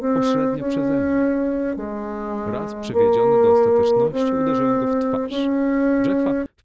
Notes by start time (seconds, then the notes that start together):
0.00 C4
0.58 C#4
1.76 G#3
2.92 A#3
4.11 C4
5.29 C#4